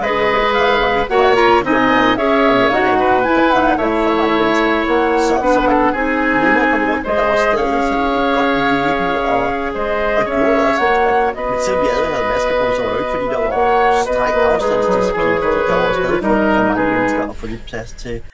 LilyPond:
<<
  \new Staff \with { instrumentName = "flute" } { \time 4/4 \tempo 4 = 111 dis''4 f''4 fis''8 ais''8 gis''4 | e''4 fis''4 gis''8 fis''8 e''4~ | e''4 fis''2 gis''4~ | gis''4 dis''4 f''2~ |
f''2 dis''4 e''4 | fis''4 dis''2.~ | dis''8 e''8 fis''4 dis''4 b'4 | cis''2 dis''4 b'4 | }
  \new Staff \with { instrumentName = "oboe" } { \time 4/4 b'2 cis''4 dis''4 | cis''4. b'4. cis''4~ | cis''2 b'8 a'8 gis'4~ | gis'4 c''4 cis''2~ |
cis''2 c''4 cis''4~ | cis''4 b'2.~ | b'4 cis''4 b'4 dis'4 | gis'8 b'4. ais'4 gis'4 | }
  \new Staff \with { instrumentName = "clarinet" } { \time 4/4 gis'2 fis'8 f'8 dis'4 | gis'4 fis'4 e'8 dis'8 e'4~ | e'2 d'4 dis'4~ | dis'4 gis'2.~ |
gis'1 | fis'1~ | fis'2. gis'4~ | gis'4. fis'16 f'16 dis'2 | }
  \new Staff \with { instrumentName = "bassoon" } { \time 4/4 gis2 ais4 c'4 | cis'4 dis'4 e'4 a4~ | a4 ais4 b4 c'4~ | c'4 gis4 cis'2~ |
cis'2 gis4 cis'4 | ais4 b2.~ | b4 ais4 b8 ais8 gis8 fis8 | e8 dis8 f4 g4 gis4 | }
>>